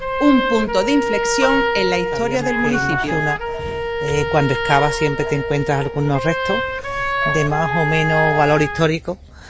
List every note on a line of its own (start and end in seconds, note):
0.00 0.67 C5
0.67 2.37 A#4
2.41 2.72 G#4
2.72 3.06 F#4
3.06 3.39 G#4
3.39 6.12 A#4
6.13 6.81 C5
6.83 7.50 C#5
7.50 8.85 G#4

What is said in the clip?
un punto de inflexión en la historia del municipio. Eh, cuando excavas siempre te encuentras algunos restos de más o menos valor histórico,